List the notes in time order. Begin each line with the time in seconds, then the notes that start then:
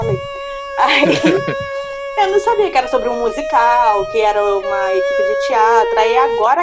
0.01 C#5
2.80 D#5
4.62 C#5
5.53 A#4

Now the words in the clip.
leio. Aí, eu não sabia que era sobre um musical, que era uma equipe de teatro. Aí agora